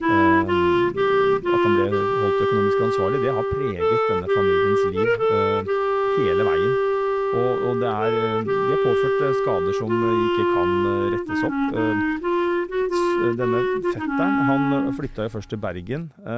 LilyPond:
\new Staff \with { instrumentName = "clarinet" } { \time 4/4 \tempo 4 = 128 e'4 f'4 g'4 f'4 | g'1 | a'4 g'4. a'16 ais'16 a'4 | g'1~ |
g'4 a'4 g'2~ | g'4 f'2. | dis'8 cis'8 dis'4 f'4 fis'8 f'8~ | f'8 fis'4 f'16 dis'16 cis'2 | }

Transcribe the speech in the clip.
at han ble holdt økonomisk ansvarlig, det har preget denne familiens liv eh, hele veien. Og, og er, eh, de er påført skader som ikke kan rettes opp. Denne fetteren han flytta jo først til Bergen,